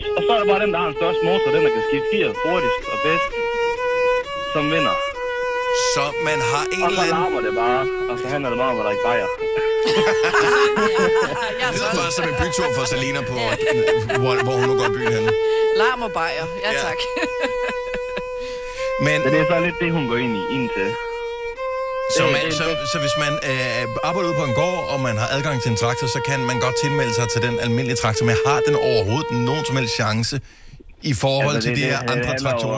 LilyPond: \new Staff \with { instrumentName = "violin" } { \time 4/4 \tempo 4 = 64 gis'4 a'4. b'8 cis''8 ais'8 | b'8 cis''4 b'4 ais'8 fis'4~ | fis'4 b'4 a'4 gis'8 a'8 | b'2~ b'8 a'8 g'4 |
a'4 b'2. | c''4 ais'2 c''4 | d''4 c''2 ais'4~ | ais'2 a'4 ais'4 | }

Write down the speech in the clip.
og så er der bare den, der har den største motor, den, der kan skifte gear hurtigst og bedst, som vinder. Så man har en Og eller så anden... larmer det bare, og så handler det bare om, at der ikke bajer. Jeg Det lyder faktisk som en bytur for Selina på, hvor, hvor hun nu går i byen henne. Larm og bajer. Ja, Ja. tak. Men Så det er så lidt det, hun går ind i, ind til. så, det- man, det- så, så hvis man øh, arbejder ude på en gård, og man har adgang til en traktor, så kan man godt tilmelde sig til den almindelige traktor, men har den overhovedet nogen som helst chance i forhold altså, til de her det, andre handler jo traktorer?